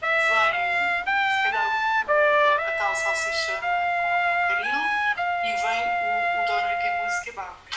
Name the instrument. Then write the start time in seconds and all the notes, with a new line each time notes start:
trumpet
0.01 E5
0.52 F5
1.06 G5
1.52 A5
2.07 D5
2.57 E5
3.61 F5
4.62 G#5
5.17 F5